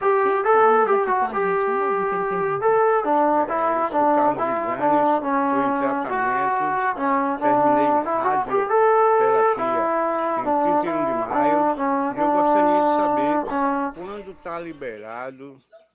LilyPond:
\new Staff \with { instrumentName = "trombone" } { \time 4/4 \tempo 4 = 138 g'4 a'4 g'8 fis'8 g'4~ | g'2 a'4 d'4 | e'4 d'4 e'4 d'4 | cis'2 fis'2 |
cis'4 d'4. e'8 fis'8 g'8 | a'2 e'2 | d'4 e'4 d'4 cis'4 | d'2. cis'4 | }